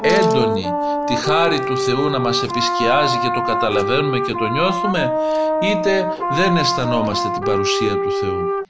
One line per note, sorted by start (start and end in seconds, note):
0.00 0.62 A3
0.62 1.23 D4
1.23 2.47 G4
2.47 3.70 F4
3.70 4.32 G4
4.33 4.94 F4
4.94 6.18 D#4
6.20 6.82 F4
6.82 7.11 D#4
7.11 7.41 F4
7.41 8.65 G4